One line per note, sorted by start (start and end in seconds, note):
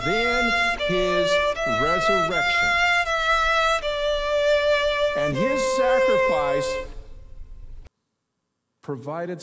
0.00 0.76 F5
0.78 1.54 D5
1.55 2.30 E5
2.30 3.05 F5
3.05 3.81 E5
3.81 5.33 D5
5.33 6.85 C5